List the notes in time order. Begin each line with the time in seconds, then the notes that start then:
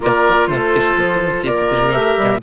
0.00 A#3 F4 A#4 D5
0.47 A3 A4 C5
0.96 F3
1.45 A#3 A#4 D5
1.91 A3 G4 E5
2.17 G3